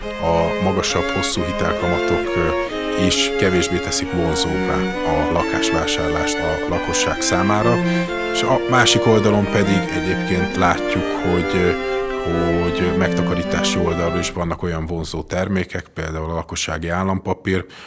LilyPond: <<
  \new Staff \with { instrumentName = "violin" } { \time 4/4 \tempo 4 = 134 dis''2 f''4 dis''4 | f''4 cis''4 dis''4 f''4~ | f''4 fis''2. | a''4 fis''2 g''4~ |
g''4 a''8 g''8 f''4 d''4~ | d''4 dis''8 f''8 g''2 | d''8 dis''8 f''2 e''4~ | e''4 d''2 e''4 | }
  \new Staff \with { instrumentName = "violin" } { \time 4/4 c''2 cis''4 c''4~ | c''4 ais'4 gis'2~ | gis'4 ais'2 b'4 | a'2. b'4 |
c''2. ais'4~ | ais'1 | f'8 g'8 gis'8 g'2~ g'8 | a'2 g'2 | }
  \new Staff \with { instrumentName = "viola" } { \time 4/4 gis'1 | f'2 dis'4 cis'4~ | cis'2. d'4 | e'4 d'2. |
e'4 f'8 e'8 f'2~ | f'4 dis'2 ais8 c'8 | d'2 c'2~ | c'2 b4 g4 | }
  \new Staff \with { instrumentName = "cello" } { \time 4/4 gis2 cis'4 gis4 | a4 ais4 c'4 cis'4~ | cis'4 ais4 fis4 b4 | cis'4 d'2 b4 |
c'4 f4 a4 ais4~ | ais8 gis8 g8 f8 dis8 f8 g8 gis8 | ais4 b4 c'4. b8 | a8 g8 f4 g4 c4 | }
>>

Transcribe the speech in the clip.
a magasabb, hosszú hitelkamatok is kevésbé teszik vonzóvá a lakásvásárlást a lakosság számára, és a másik oldalon pedig egyébként látjuk, hogy hogy megtakarítási oldalról is vannak olyan vonzó termékek, például a lakossági állampapír,